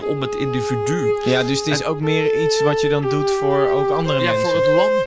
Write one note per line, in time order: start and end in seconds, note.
0.00 2.01 G#4
2.01 3.03 A4
3.03 4.04 G4
4.04 5.06 C5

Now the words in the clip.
om het individu. ja, dus het is ook meer iets wat je dan doet voor ook andere Ja, mensen. voor het land.